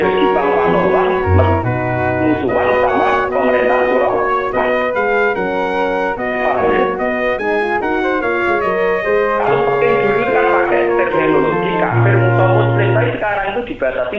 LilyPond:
<<
  \new Staff \with { instrumentName = "trumpet" } { \time 4/4 \tempo 4 = 146 cis''1 | b'2 dis''4 fis''4 | dis''2 cis''4 dis''4 | f''4 fis''2 dis''4 |
cis''4 dis''4 gis''4 fis''4 | f''4 dis''2 f''4~ | f''2 dis''8 cis''8 c''4~ | c''4 ais'2. | }
  \new Staff \with { instrumentName = "flute" } { \time 4/4 ais'4 b'2 ais'4 | fis'2 b'4 cis''4 | b'2 cis''4 b'4~ | b'4 ais'2 fis'4~ |
fis'2 gis'4 ais'8 c''8 | cis''2 c''4 cis''4~ | cis''4 c''4 ais'2 | a'4 f'2. | }
  \new Staff \with { instrumentName = "horn" } { \time 4/4 fis'4 gis'4 fis'4. e'8 | dis'2 fis'2~ | fis'1 | gis'4 cis'2 b4 |
fis4 b4 dis'8 f'8 fis'4 | f'4 ais'4 gis'2~ | gis'4 f'2 fis'4 | f'8 dis'8 cis'2. | }
  \new Staff \with { instrumentName = "tuba" } { \time 4/4 fis4. f8 fis4 fis,4 | b,2 b4 ais4 | b2 ais4 b4 | gis4 fis2 b4 |
ais4 b4 gis4 dis'4 | ais8 gis8 fis4 gis4 cis4~ | cis4 a4 ais4 dis4 | f4 ais,2. | }
>>